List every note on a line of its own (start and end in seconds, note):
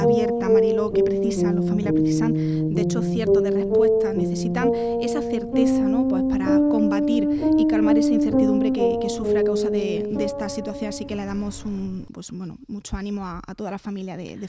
0.00 0.45 A#3
0.45 0.91 A3
0.92 1.36 G3
1.36 1.82 F3
1.84 2.74 D#3
2.74 3.20 F3
3.25 3.69 G3
3.69 4.15 A3
4.15 4.60 F3
4.60 5.52 A#3
5.52 6.44 C4
6.46 7.38 D4
7.41 7.83 D#4
7.83 8.29 D4
8.31 8.77 C4
8.77 9.22 A#3
9.22 10.15 G#3
10.15 11.07 C#4